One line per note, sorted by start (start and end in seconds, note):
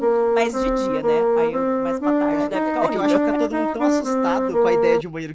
0.00 0.50 A#3
0.52 1.02 C4
1.02 1.51 A#3
1.51 2.00 C4
2.00 2.50 D4
2.52 3.00 D#4
3.00 3.50 D4
3.51 3.76 D#4
3.79 4.03 D4
4.03 4.52 C4
4.52 5.01 A#3